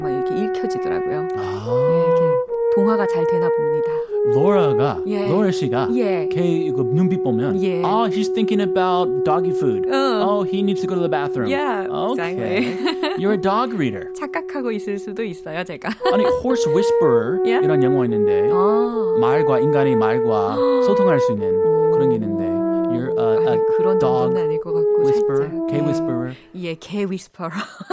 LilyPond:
\new Staff \with { instrumentName = "horn" } { \time 4/4 \tempo 4 = 73 fis'2 b'4 ais'4~ | ais'4 gis'4 fis'2~ | fis'1~ | fis'1~ |
fis'2.~ fis'8 b'8 | ais'4 fis'4 gis'4 a'4~ | a'4 b'4 a'4 e'4 | a'2 gis'4 e'4 | }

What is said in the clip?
막 이렇게 읽혀지더라고요. 아. 예, 이렇게 동화가 잘 되나 봅니다. 로라가, 예. 로라 씨가, 예. 걔 이거 눈빛 보면, 예. 아, he's thinking about doggy food. Oh, he needs to go to the bathroom. Yeah, okay. exactly. You're a dog reader. 착각하고 있을 수도 있어요, 제가. 아니, horse whisperer 예? 이런 영화 있는데 아. 말과 인간의 말과 소통할 수 있는 그런 게 있는데 you're a, a 아니, 그런 dog 정도는 아닐 것 같고 whisperer, 살짝 개 예. whisperer. 예, 개 위스퍼러